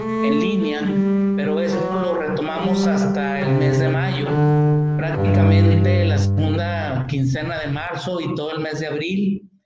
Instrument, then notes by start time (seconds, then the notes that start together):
double bass
0.00 A3
0.86 G3
1.71 F#3
2.59 G3
3.42 C3
4.29 D3
5.15 G2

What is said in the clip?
en línea, pero eso lo retomamos hasta el mes de mayo, prácticamente la segunda quincena de marzo y todo el mes de abril